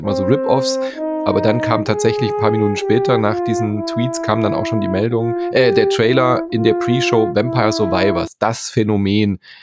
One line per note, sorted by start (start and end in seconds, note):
0.03 0.93 C4
0.93 1.85 D#4
1.85 2.77 G#4
2.77 3.23 G4
3.23 3.68 F4
3.68 5.07 E4
5.09 5.54 F4
5.54 6.00 G4
6.02 6.48 E4
6.48 7.36 F4
7.36 8.27 E4